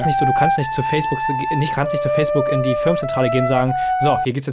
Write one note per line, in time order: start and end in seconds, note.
0.00 0.57 G5
0.57 1.79 A5
1.82 3.01 D5
3.01 3.62 E5
3.65 4.25 F#5